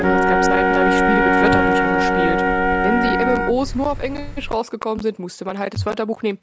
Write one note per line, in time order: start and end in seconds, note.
0.00 3.54 F#3
0.00 3.53 C#4
0.00 3.56 A#4
0.00 3.56 F#5